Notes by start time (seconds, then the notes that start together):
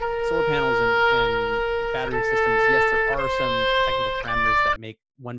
0.00 A#4
2.11 A4
3.18 C5
4.27 D5